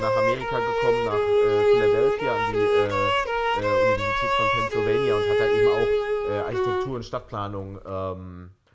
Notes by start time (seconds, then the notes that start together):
0.00 C5
0.39 A#4
1.10 G#4
2.18 A#4
2.53 G#4
2.90 C#5
3.25 A#4
3.62 C5
3.97 C#5
4.70 G#4
6.52 F#4